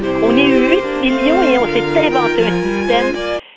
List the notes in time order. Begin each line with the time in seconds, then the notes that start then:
0.00 C3 E4 G4 C5
0.55 C4
0.78 A#3 D4
1.06 A3 C4 C5 F5
1.58 D3 F4 A#4
2.10 D#3 G5
2.38 F3 G#5
2.62 G3
2.87 G#3 C5
3.14 A#3 D5